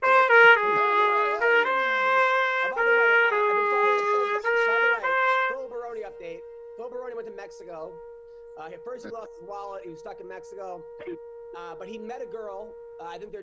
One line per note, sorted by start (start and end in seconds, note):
0.02 0.29 C5
0.29 0.56 A#4
0.56 1.39 G#4
1.40 1.64 A#4
1.64 2.75 C5
2.76 3.31 A#4
3.31 4.42 G#4
4.43 4.98 A#4
5.02 5.55 C5
5.55 13.33 A#4